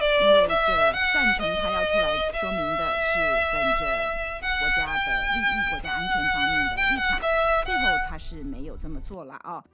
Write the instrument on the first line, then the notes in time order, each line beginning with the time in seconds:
violin
0.00 D5
0.49 E5
0.93 F#5
1.39 D#5
2.33 E5
4.41 F#5
4.86 G5
5.84 F#5
6.76 G5
6.96 F#5
7.21 E5
7.65 F#5